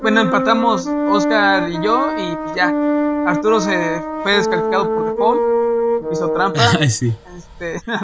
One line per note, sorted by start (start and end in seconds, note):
0.00 0.83 C4
0.83 1.69 D4
1.72 2.58 D#4
2.59 3.44 D4
3.44 4.30 D#4
4.30 5.15 A3
5.15 6.00 A#3
6.00 6.86 D#3